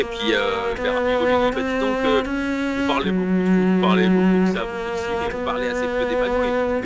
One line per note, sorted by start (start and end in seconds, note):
0.00 0.76 A#3
0.77 1.52 B3
1.52 2.25 C4
2.25 3.01 C#4
3.03 4.54 F#3
4.54 5.30 A#3
5.31 6.83 B3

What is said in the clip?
Et puis euh, lui dit bah, Dis donc, vous parlez beaucoup de foot, vous parlez beaucoup de ça, beaucoup de ci, mais vous parlez assez peu des magouilles.